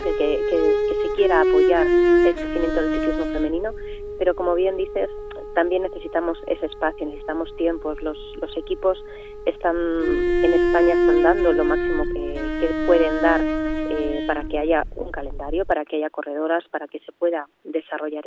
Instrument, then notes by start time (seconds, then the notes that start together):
viola
0.00 G#4
1.18 F#4
1.75 F4
2.35 D#4
3.50 G#4
10.00 F4
12.34 D#4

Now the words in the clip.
Que, que, que se quiera apoyar el crecimiento del ciclismo femenino, pero como bien dices, también necesitamos ese espacio, necesitamos tiempos. Los, los equipos están en España están dando lo máximo que, que pueden dar eh, para que haya un calendario, para que haya corredoras, para que se pueda desarrollar